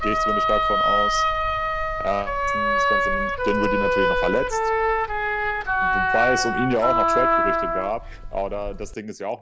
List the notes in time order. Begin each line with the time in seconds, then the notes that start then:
0.00 D#5
2.25 C#5
3.38 B4
4.50 A4
5.07 G#4
5.66 F#4
6.80 E4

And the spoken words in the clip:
Gehe ich zumindest stark von aus. Erstens, Spencer Dinwiddie natürlich noch verletzt. Wobei es um ihn ja auch noch Trade-Gerüchte gab, aber das Ding ist ja auch